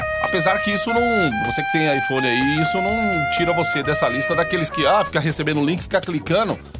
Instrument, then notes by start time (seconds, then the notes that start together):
trumpet
0.00 D#5
0.88 F5
1.30 G5
2.14 G#5
2.56 F5
3.83 D#5
4.70 C#5